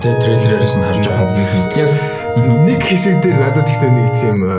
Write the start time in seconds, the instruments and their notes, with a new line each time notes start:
0.00 tuba G#3, trombone D#4, horn B4, trumpet G#5
1.07 tuba F#3, horn A#4, trumpet F#5
1.64 tuba G#3
2.17 tuba A#3, trumpet F5
3.27 tuba A#2, trombone D4
3.81 horn G#4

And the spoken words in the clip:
Тэгээ трейлерээс нь харж байхад яг нэг хэсэг дээр надад гэхдээ нэг тийм